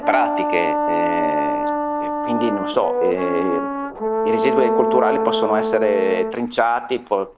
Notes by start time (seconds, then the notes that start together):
0.00 D4
2.80 B3
3.15 C#4
3.99 A3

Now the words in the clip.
pratiche, eh, quindi non so, eh, i residui culturali possono essere trinciati, può,